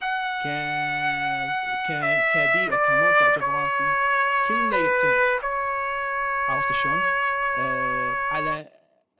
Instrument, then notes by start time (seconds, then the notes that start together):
trumpet
0.01 F#5
2.02 E5
2.70 D5
3.40 C#5
4.71 B4
5.42 C#5